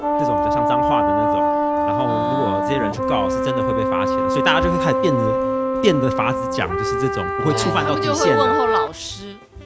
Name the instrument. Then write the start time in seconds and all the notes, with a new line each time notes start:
trombone
0.00 D4
2.95 C4
6.69 G4
8.17 A4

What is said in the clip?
这种比较像脏话的那种，然后如果这些人去告，是真的会被罚钱的，所以大家就会开始变得变的法子讲，就是这种不会触犯他们到底线的。就会问候老师。